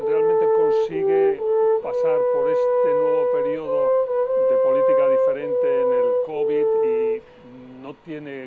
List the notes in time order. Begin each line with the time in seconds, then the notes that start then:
0.00 A4
0.91 G4
1.38 A4
1.82 B4
3.64 C5
4.07 B4
4.26 C5
5.39 B4
6.32 A4